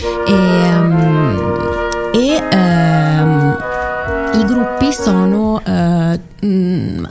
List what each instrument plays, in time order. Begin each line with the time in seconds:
0.00 bassoon A#3, clarinet F4, oboe A#4, flute D5
0.44 bassoon A3, clarinet G4, flute D#5
0.69 bassoon G3
0.89 bassoon A3, clarinet F4, oboe C5, flute F5
1.13 flute D#5
1.32 bassoon A#3, flute D5
1.39 oboe A#4
2.26 bassoon C4, clarinet D#4, oboe G#4, flute D#5
2.67 clarinet C#4, bassoon C#4, flute F5
3.14 bassoon A#3, oboe F#4, flute F#5
3.59 bassoon B3, clarinet B3, flute D#5
4.03 bassoon A#3, clarinet C#4, flute E5
4.49 clarinet B3, bassoon B3, flute D#5
4.95 bassoon A#3, clarinet C#4, flute C#5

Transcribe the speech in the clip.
e, um, e um, i gruppi sono mh,